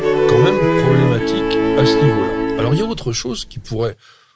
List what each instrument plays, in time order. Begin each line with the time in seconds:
0.00 cello D3, viola F#4, violin A4 C#5
0.14 violin B4
0.55 cello E3, viola E4, violin G#4
0.88 viola D4
1.15 cello A2, viola C#4, violin E4 A4